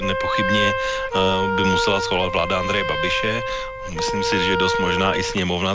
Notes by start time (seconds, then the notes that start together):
0.00 C5
1.10 A#4
2.20 C5
3.95 A#4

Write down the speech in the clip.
nepochybně by musela schovat vláda Andreje Babiše, Myslím si, že dost možná i sněmovna,